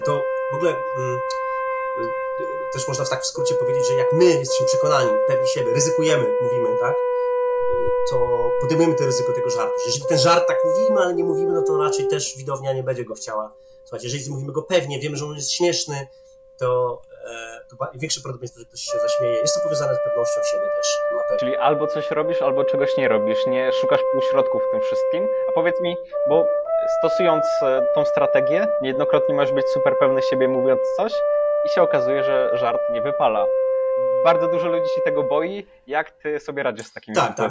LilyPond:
\new Staff \with { instrumentName = "horn" } { \time 4/4 \tempo 4 = 54 c''2. b'4 | c''4 b'2.~ | b'4 c''4 g'4 c''4~ | c''1~ |
c''4 d''2. | c''2.~ c''8 d''8 | e''4 d''4 c''2 | d''2 c''2 | }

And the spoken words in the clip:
To w ogóle mm, też można tak w skrócie powiedzieć, że jak my jesteśmy przekonani, pewni siebie, ryzykujemy, mówimy, tak? To podejmujemy to ryzyko tego żartu. Że jeżeli ten żart tak mówimy, ale nie mówimy, no to raczej też widownia nie będzie go chciała słuchać. Jeżeli mówimy go pewnie, wiemy, że on jest śmieszny, to, e, to większe prawdopodobieństwo, że ktoś się zaśmieje. Jest to powiązane z pewnością siebie też. Na pewno. Czyli albo coś robisz, albo czegoś nie robisz. Nie szukasz półśrodków w tym wszystkim. A powiedz mi, bo stosując e, tą strategię, niejednokrotnie możesz być super pewny siebie mówiąc coś i się okazuje, że żart nie wypala. Bardzo dużo ludzi się tego boi. Jak ty sobie radzisz z takimi Tak, tak.